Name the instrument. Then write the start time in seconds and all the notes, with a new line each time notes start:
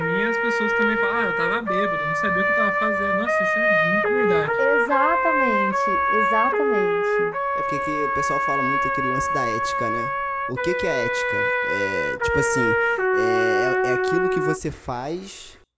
trumpet
0.00 A#4
1.66 D5
3.25 D#5
4.04 G#4
4.47 A#4
4.90 C5
5.71 C#5
6.52 G#4
7.33 C#5
10.56 B4
12.20 A#4
12.98 F#4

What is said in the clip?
mim, as pessoas também falam, ah, eu tava bêbado, não sabia o que eu tava fazendo. Nossa, isso é muito verdade. Exatamente, exatamente. É porque que o pessoal fala muito aqui do lance da ética, né? O que, que é ética? É, tipo assim, é, é, é aquilo que você faz